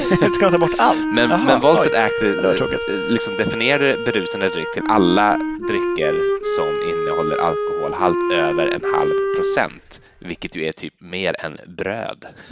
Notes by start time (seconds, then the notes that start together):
0.00 F4
0.79 D#4
1.60 A#4
4.77 D#4
5.59 F4
5.99 G4
6.40 G#4
7.98 F4
8.80 G4